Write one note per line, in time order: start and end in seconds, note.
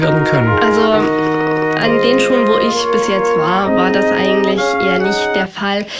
0.00 0.91 D#4
0.00 0.46 D#4
0.00 0.48 F#4
0.00 0.92 A#4
0.46 0.91 F4
0.46 0.89 G#4
0.89 1.84 D#3
0.89 1.81 F#4
0.89 1.80 A#4
0.89 2.75 D#5
1.81 2.71 G#3
1.81 3.63 F4
1.81 2.72 C5
2.71 3.62 A#3
2.71 3.63 A#4
2.71 3.64 C#5
3.63 4.56 C4
3.63 4.54 D#4
3.63 5.45 G#4
3.63 4.55 D#5
4.55 5.01 C#4
4.55 5.46 C#4
4.55 4.99 F5
4.99 5.46 D#4
4.99 5.45 F#5